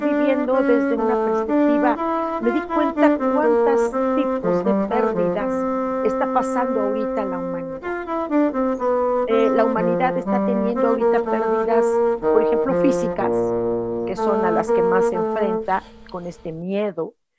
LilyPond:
\new Staff \with { instrumentName = "bassoon" } { \time 4/4 \tempo 4 = 123 d'4 cis'4 a4 d'4 | e'4 f'8 e'8 d'8 c'8 ais4 | c'4 f8 g8 a8 f8 c'4~ | c'1 |
f'8 e'8 d'8 c'8 b4 c'4 | f4 g4 c'8 ais8 a4 | ais4 dis4 f4 ais,4~ | ais,4 a4 ais4 a4 | }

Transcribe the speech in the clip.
viviendo desde una perspectiva, me di cuenta cuántos tipos de pérdidas está pasando ahorita la humanidad. Eh, la humanidad está teniendo ahorita pérdidas, por ejemplo, físicas, que son a las que más se enfrenta con este miedo,